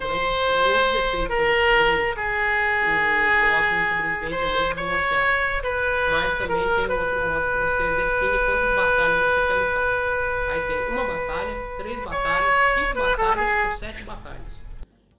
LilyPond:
\new Staff \with { instrumentName = "oboe" } { \time 4/4 \tempo 4 = 139 c''2. ais'4~ | ais'4 gis'2.~ | gis'2 c''4 cis''4~ | cis''4 b'2 ais'4 |
b'1~ | b'1~ | b'1 | cis''2 b'8 a'8 gis'4 | }